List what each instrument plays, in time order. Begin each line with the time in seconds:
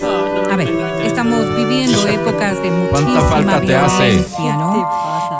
0.00 tuba G3, horn D4, clarinet G4, violin B4
0.33 tuba F#3
0.60 tuba E3, horn E4, violin C#5
1.21 tuba D3, horn F#4, clarinet A4, violin D5
1.83 tuba E3, horn E4, clarinet G4, violin B4
2.30 horn D4
2.44 tuba F#3, horn C#4, clarinet F#4, violin A#4
3.04 tuba B3, horn D4, violin B4
3.37 horn E4, violin C#5
3.66 horn F#4, clarinet B4, violin D5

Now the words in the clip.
Oh, no, a ver, me- no me interesa, estamos no. viviendo épocas de ¿Cuánta muchísima falta te hace? violencia, ¿no?